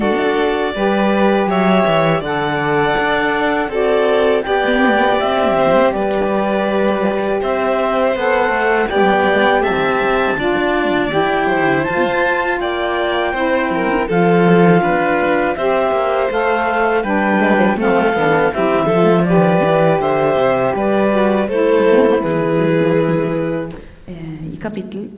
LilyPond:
<<
  \new Staff \with { instrumentName = "clarinet" } { \time 4/4 \tempo 4 = 81 d''2 e''4 fis''4~ | fis''4 d''4 g''4 e''4 | d''2 e''4 fis''4 | g''4 a''2 g''4 |
a''4 g''2 f''4~ | f''4 e''4 f''4 g''4 | f''4 e''4 d''4 e''4 | d''4 c''4 b'2 | }
  \new Staff \with { instrumentName = "violin" } { \time 4/4 a'4 b'4 cis''4 d''4~ | d''4 a'4 d''4. c''8 | b'2 c''2 | d''4 e''4 d''4. c''8~ |
c''4 d''4 c''8 ais'8 a'4 | b'4 c''2 b'4 | a'4 g'8 a'8 b'4 c''4 | b'4 a'4 gis'2 | }
  \new Staff \with { instrumentName = "saxophone" } { \time 4/4 fis'4 g'2 a'4~ | a'4 fis'4 g'2~ | g'2. a'4 | g'2 f'4 g'4 |
f'2 e'4 f'4~ | f'4 g'4 a'4 d'4 | c'8 d'8 e'8 f'8 g'2~ | g'8 fis'8 e'2. | }
  \new Staff \with { instrumentName = "cello" } { \time 4/4 d'4 g4 fis8 e8 d4 | d'4 c'4 b4 c'4 | g2 c'4 b8 a8 | b4 c'4 d'4 e'4 |
f'4 ais4 c'4 f4 | d'4 c'8 ais8 a4 g4 | a8 b8 c'8 f4 e8 d8 c8 | g4 a4 e2 | }
>>